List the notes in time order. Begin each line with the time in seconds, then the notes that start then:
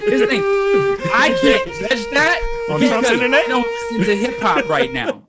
0.00 G#4
0.31 G4
0.98 C5
1.66 A#4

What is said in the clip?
Here's the thing. I can't judge that On Trump's internet? I don't listen to hip hop right now.